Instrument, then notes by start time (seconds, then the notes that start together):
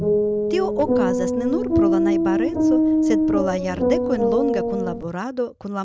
tuba
0.00 G#3
0.87 B3
1.69 E4
2.55 D#4
3.33 C#4
3.79 B3
4.17 A#3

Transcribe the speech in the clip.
Тио оказас не нур прола најбарецо, сед прола јарде којн лонга кун лаборадо, кун ла